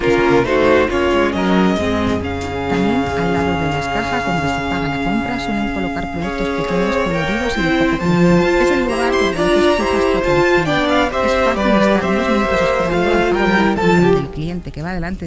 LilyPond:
<<
  \new Staff \with { instrumentName = "violin" } { \time 4/4 \tempo 4 = 135 ais'4 c''4 cis''4 dis''4~ | dis''4 f''2.~ | f''1~ | f''1 |
g''2 a''2 | ais''8 c'''8 ais''2 a''4 | g''8 f''8 e''4 d''4 e''4~ | e''4 f''4 g''4 a''4 | }
  \new Staff \with { instrumentName = "violin" } { \time 4/4 f'4 fis'4 f'4 ais'4 | gis'1~ | gis'1~ | gis'2 cis''2~ |
cis''4 c''2.~ | c''4 d''4 c''2 | d''4 c''4 b'4 c''4~ | c''2 ais'4 a'8 g'8 | }
  \new Staff \with { instrumentName = "viola" } { \time 4/4 cis'4 dis'4 cis'2 | c'4 cis'2.~ | cis'1~ | cis'2 gis'2 |
ais'4 e'4 f'2 | g'4 f'4 g'4 f'4 | d'4 g'2.~ | g'4 f'4. e'8 f'4 | }
  \new Staff \with { instrumentName = "cello" } { \time 4/4 ais4 a4 ais8 gis8 fis4 | gis4 cis2.~ | cis1~ | cis2 cis'4 c'4 |
ais4 c'4 f4 f'4 | e'4 d'4 e'4 f'4 | b4 c'4 g4 c'4 | ais4 a4 g4 f4 | }
>>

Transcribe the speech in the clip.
que se compren. Al lado de las cajas donde se paga la compra suelen colocar productos pequeños, coloridos y de poco precio. Es el lugar donde a veces fijas tu atención. Es fácil estar unos minutos esperando al pago de la compra del cliente que va delante